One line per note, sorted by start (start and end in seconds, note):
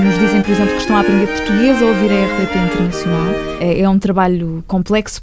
0.00 0.44 A#3
0.00 0.43 D4
0.00 0.41 A#4
0.00 0.43 G5
0.43 0.87 C4
0.43 0.84 D#4
0.43 0.87 G#4
0.43 1.25 G#5
0.84 1.26 D4
0.84 1.25 F4
0.84 1.67 A#4
1.25 1.46 D#4
1.25 2.47 D#4
1.25 2.06 G5
1.46 1.66 D4
1.66 1.86 C4
1.66 2.47 C5
1.89 2.08 A#3
2.06 2.47 G#3
2.06 2.87 F5
2.47 2.88 A#3
2.47 2.88 D4
2.47 2.67 A#4
2.69 2.89 G#4
2.90 3.72 D#3
2.90 3.71 A#3
2.90 3.73 G4
2.90 3.72 D#5